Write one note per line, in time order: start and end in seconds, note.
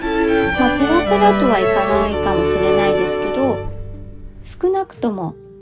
0.00 0.53 C#4
0.00 0.52 E4
0.00 0.53 A4
0.00 0.27 A5
0.27 0.79 G5
0.53 0.80 B3
0.53 1.07 D4
0.53 1.58 D5
0.79 1.05 A3
0.79 1.05 F#5
1.05 1.56 G3
1.05 1.57 B4
1.05 2.10 E5
1.56 2.08 A3
1.56 1.82 A4
1.56 2.11 C#5
1.82 2.08 G4
2.08 3.65 D3
2.08 3.66 F#4
2.08 3.67 A4
2.08 3.66 D5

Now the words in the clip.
まあ、ペラペラとはいかないかもしれないですけど、少なくとも